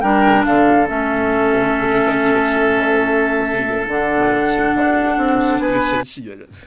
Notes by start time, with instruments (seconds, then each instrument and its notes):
0.00 bassoon G3, clarinet D4, oboe A#4, flute G5
0.45 bassoon D3, oboe A4, flute F5
0.86 bassoon A3, clarinet C#4, flute E5
3.87 bassoon D3, clarinet D4, flute F#5
4.74 bassoon D4
5.17 bassoon C4
5.59 bassoon B3, oboe B4, flute G#5